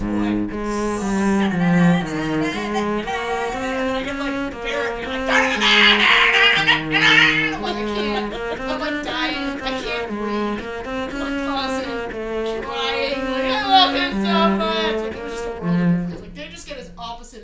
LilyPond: \new Staff \with { instrumentName = "cello" } { \time 4/4 \tempo 4 = 119 gis,4 gis4 g4 f4 | dis4 gis4 ais4 c'4 | cis'4 ais4 c'4 gis4 | ais4 dis2 gis4~ |
gis8 ais8 c'8 d'8 dis'8 cis'8 c'8 ais8 | gis4 ais8 c'8 cis'4 c'8 ais8 | a4 ais4 c'4 cis'4 | g4 a4 ais4 f4 | }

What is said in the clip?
boy going like da da da da da da da and then I get like Barret being like da da da da da da I'm like I can't. I'm like dying. I can't breathe. I'm like pausing crying. Like I love him so much. Like it was just a world of difference. Like they just get as opposite